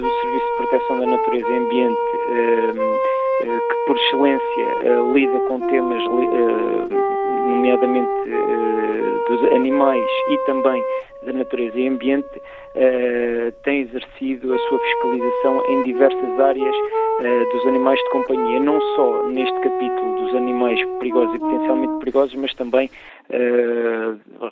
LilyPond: \new Staff \with { instrumentName = "saxophone" } { \time 4/4 \tempo 4 = 87 ais'4. a'8 ais'2 | c''4 ais'2 gis'8 g'8 | f'2 g'2 | gis'4 ais'4 c''2 |
cis''1~ | cis''4 ais'4 b'4 fis'4 | gis'8 a'8 b'4. a'8 gis'4 | fis'2~ fis'8 e'8 dis'4 | }